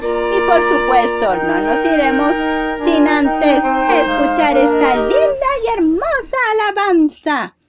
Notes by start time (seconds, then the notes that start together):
0.00 A#3 F4 D5 A#5
1.27 D#3 D#4 A#4 G5
2.37 D#4
2.78 D4 F4 G#5
3.20 D#4 G5
3.41 D4
3.62 C4 C5
3.86 A#3
4.05 G#3 F5
4.48 A#3 D4 A#4
4.70 D#5
4.92 D#3 G4